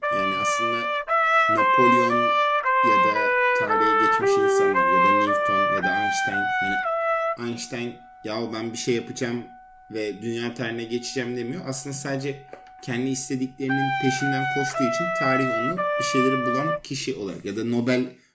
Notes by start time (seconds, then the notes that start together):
0.01 D5
1.07 E5
1.57 C5
2.09 D5
2.64 C5
3.14 B4
3.68 A4
4.21 G4
4.74 C5
5.26 D5
5.82 G5
6.31 F#5
6.84 E5
7.37 F#5
13.68 G5
14.20 F#5
14.74 E5
15.77 D5